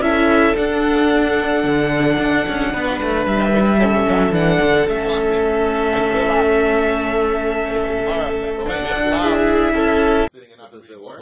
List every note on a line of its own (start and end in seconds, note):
0.00 0.54 C#4
0.00 0.55 E4
0.00 2.72 A4
0.00 0.56 E5
0.55 3.79 D4
0.55 1.63 D4
0.55 3.26 F#5
1.63 2.17 D3
2.18 2.45 D4
2.48 2.73 C#4
2.72 3.00 B3
2.72 3.77 B4
3.02 3.25 A3
3.25 4.06 G3
3.25 4.34 E5
3.77 4.33 C#4
3.77 9.18 A4
4.08 4.31 F#3
4.31 4.58 E3
4.31 4.87 D4
4.31 4.88 F#5
4.61 4.87 D3
4.87 8.66 A3
4.87 8.65 C#4
4.87 8.67 E5
8.65 9.19 D4
8.65 9.73 D4
8.65 9.21 F#5
9.21 10.28 E4
9.21 9.74 G#4
9.21 10.28 E5
9.73 10.27 C#4
9.73 10.28 A4